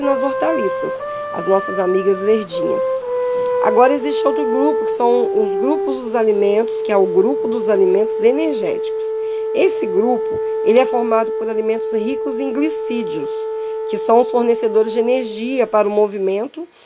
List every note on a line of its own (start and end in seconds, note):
0.00 0.99 C5
0.99 2.49 D5
2.50 3.00 C5
3.00 3.99 B4
3.99 4.99 A4
4.99 5.99 G4
6.02 15.99 A4